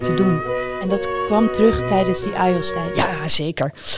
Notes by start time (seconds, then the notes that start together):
0.00 B2 B3 F#4 D#5
0.42 B3 F#4 B4
0.88 A#3 C#5
1.30 B3 D#5
1.55 B4
1.69 A#4
1.76 B2 B4
2.20 F#3 A#4 C#5